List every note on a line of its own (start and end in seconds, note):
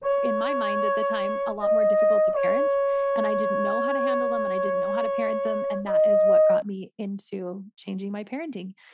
0.01 1.57 C#5
1.59 2.34 D#5
2.34 5.84 C#5
5.85 6.62 D#5